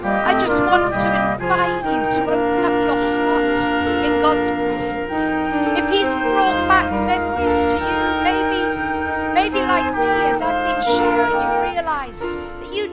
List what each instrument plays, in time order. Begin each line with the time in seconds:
0.00 bassoon G3, clarinet A#3, oboe G4, flute D#5
0.22 bassoon A3, clarinet C4
0.44 bassoon A#3, clarinet D4, oboe F4, flute D5
0.69 bassoon G#3, clarinet F4
0.90 bassoon G3, clarinet A#3, oboe G4, flute D#5
1.38 bassoon F3, clarinet F4, oboe G#4, flute G#5
1.81 bassoon D#3, clarinet D#4, oboe A#4, flute G5
2.24 bassoon A#3, clarinet D4, flute F5
5.08 clarinet D#4, bassoon D#4, flute G5
5.50 bassoon D4
6.00 bassoon C4, oboe C5
6.22 bassoon A#3
6.45 bassoon G#3, flute F5
6.90 bassoon G3, oboe A#4
7.11 bassoon G#3
7.34 bassoon A#3, clarinet D4
7.78 bassoon D#3, clarinet D#4, flute G5
9.04 bassoon D#4
9.50 bassoon C4, oboe C5, flute G#5
9.92 bassoon A#3, oboe G4, flute G5
10.38 bassoon G#3, oboe C5, flute F5
10.84 bassoon A#3, clarinet D4, oboe A#4
11.27 bassoon D#3, clarinet A#3, flute G5